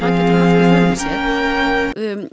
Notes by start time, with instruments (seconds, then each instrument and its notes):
0.00 cello F3, viola C4, violin G#4 F5
0.94 cello A#3, viola C#4, violin A#4 G5